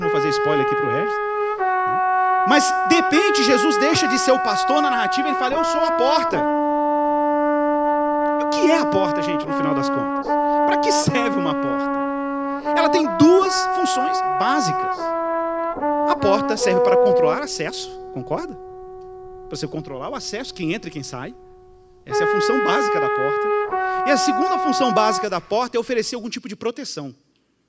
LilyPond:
\new Staff \with { instrumentName = "trombone" } { \time 4/4 \tempo 4 = 76 gis'2 fis'2 | gis'4 fis'2 e'4 | d'1 | cis'4 d'4 cis'2 |
d'8 e'8 fis'2 e'4 | d'8 cis'8 b4 fis'2~ | fis'1 | gis'2 fis'2 | }